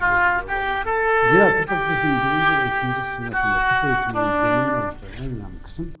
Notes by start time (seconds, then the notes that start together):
0.00 F4
0.47 G4
0.85 A4
1.67 G4
3.31 F#4
4.13 D4